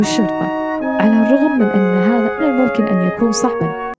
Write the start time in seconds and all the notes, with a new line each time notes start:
0.00 D#4 F#4 D#5 A#5
0.79 C4 D#4 G#5
1.56 G#3 G#4 C5 F#5
2.35 C#4 C#5 F5
2.78 D#5
3.17 A#3 A#4 C#5
3.58 F#4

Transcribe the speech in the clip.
الشرطة على الرغم من أن هذا من الممكن أن يكون صعبا